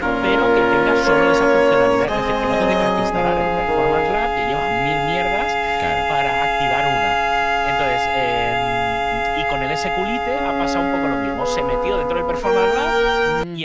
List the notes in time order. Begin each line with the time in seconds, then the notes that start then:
0.00 A#2 C#4 F4 A#4
1.04 A#3 C#5
2.07 G#3 C4 G#4 D#5
2.58 F#3
3.11 F3 C#4 F5
3.66 D#3
4.14 C#3
10.33 C#4
11.38 B3
12.41 A#3 A#4 G5